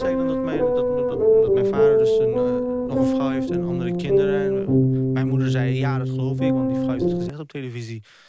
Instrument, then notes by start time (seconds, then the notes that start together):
tuba
0.00 C4
0.59 B3
1.19 A3
1.46 G3
1.75 A3
2.32 B3
2.93 C4
3.47 F3
4.08 G3
4.67 C3
6.39 C4
7.00 F3